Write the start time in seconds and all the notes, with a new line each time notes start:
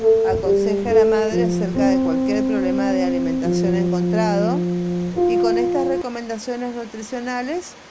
0.00 A3
0.43 G3
0.88 A3
1.31 F3
1.74 C4
3.43 F3
5.16 F4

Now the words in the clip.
aconseja a la madre acerca de cualquier problema de alimentación encontrado y con estas recomendaciones nutricionales